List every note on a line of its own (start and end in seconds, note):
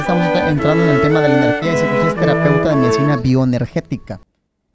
0.00 0.57 B3
0.00 0.56 B4
0.00 0.53 G5
0.07 0.55 D4
0.55 1.11 C#4
0.55 1.08 E4
0.55 1.62 A4
0.55 1.11 E5
1.10 1.62 D4
1.10 1.63 D4
1.10 1.61 F#5
1.61 2.16 G#3
1.61 2.15 B3
1.61 2.16 B4
1.61 2.14 E5
2.15 2.69 E3
2.15 3.22 E4
2.15 2.41 A4
2.15 2.68 D5
2.41 2.67 G#4
2.69 3.23 A3
2.69 3.23 A4
2.69 3.23 C#5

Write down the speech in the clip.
estamos entrando en el tema de la energía, dice que usted es terapeuta de medicina bioenergética.